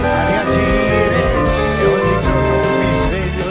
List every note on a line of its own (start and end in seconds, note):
0.00 0.43 B3
0.00 0.44 D4
0.00 0.44 D5
0.00 0.44 G5
0.43 0.87 C4
0.43 0.88 G4
0.43 1.79 C5
0.43 1.33 D#5
0.87 1.32 F3
0.87 1.10 G#4
1.14 1.34 G4
1.32 1.77 D3
1.32 1.56 F4
1.32 2.22 D5
1.56 1.77 G#4
1.77 2.22 G3
1.77 1.99 G4
1.77 2.23 B4
2.00 2.22 F4
2.22 2.66 C3
2.22 3.11 D#4
2.22 2.87 G4
2.22 3.11 C5
2.68 3.11 C4
2.87 3.10 A4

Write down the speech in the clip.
a reagire e ogni giorno mi sveglio